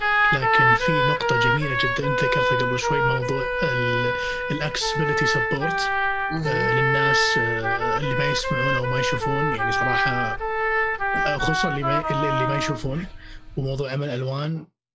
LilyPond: \new Staff \with { instrumentName = "oboe" } { \time 4/4 \tempo 4 = 150 gis'4 a'4 b'4 ais'4 | cis''4 b'2 ais'4 | b'1 | a'2 g'2 |
a'2. g'8 a'8 | b'4 c''4 b'4 a'4 | g'2 a'4. g'8~ | g'8 fis'4 e'8 dis'2 | }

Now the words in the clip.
لكن في نقطة جميلة جدا أنت ذكرتها قبل شوي موضوع ال accessibility support آه، للناس آه، اللي ما يسمعون أو ما يشوفون. يعني صراحة آه، خصوصا اللي ما اللي ما يشوفون. وموضوع عمل ألوان